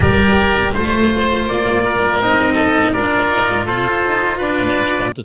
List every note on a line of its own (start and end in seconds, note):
0.00 0.71 G3
0.00 0.75 G4
0.00 0.73 A#4
0.00 0.73 D5
0.73 1.46 A3
0.73 2.22 F4
0.73 1.83 C5
0.73 1.47 C5
1.46 2.19 A#3
1.46 2.21 D5
1.84 2.54 A#4
2.19 2.93 C4
2.19 2.94 D#4
2.19 2.92 D#5
2.54 2.90 A4
2.92 3.30 D4
2.92 5.12 F4
2.92 3.65 A#4
2.92 3.66 D5
3.30 3.66 D#4
3.65 4.04 F4
3.65 4.37 A4
3.65 4.39 C5
4.05 4.39 D#4
4.37 5.12 D4
4.37 5.10 B4
4.37 5.12 D5